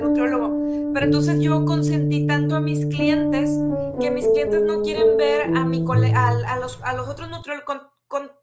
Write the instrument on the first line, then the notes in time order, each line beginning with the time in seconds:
tuba
0.00 D4
1.00 D3
2.98 D4
3.69 C#4
3.97 B3
4.21 A3
4.45 G#3
4.96 A3
5.44 E3
5.92 A2